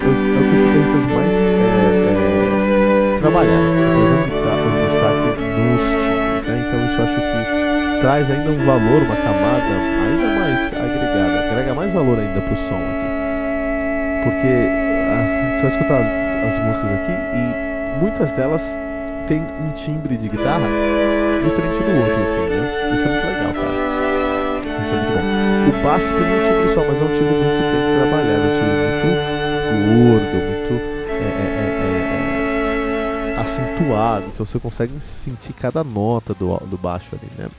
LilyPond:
<<
  \new Staff \with { instrumentName = "violin" } { \time 4/4 \tempo 4 = 56 g'4 a'4 b'4 cis''4 | d''4 e''4 fis''2 | a''4. g''8 fis''4 e''4~ | e''1~ |
e''2. d''4 | cis''4 fis''4 e''4 fis''4 | e''4 fis''2.~ | fis''4 e''2. | }
  \new Staff \with { instrumentName = "violin" } { \time 4/4 d'2 g'8 b'8 a'8 g'8 | fis'4 a'2.~ | a'1~ | a'1~ |
a'2. b'4 | a'2 g'4 a'4~ | a'1~ | a'1 | }
  \new Staff \with { instrumentName = "viola" } { \time 4/4 b4 d'2 e'4 | a4 cis'4 d'2 | e'8 d'8 e'4 d'4 cis'4~ | cis'1~ |
cis'2. e'4~ | e'4 d'2. | cis'4 d'2.~ | d'4 cis'2. | }
  \new Staff \with { instrumentName = "cello" } { \time 4/4 g4 fis4 g4 e4 | d4 a4 d'2 | cis'2 d'4 a4~ | a1~ |
a2. gis4 | a4 d'4 b4 a8 g8 | a4 d2.~ | d4 a2. | }
>>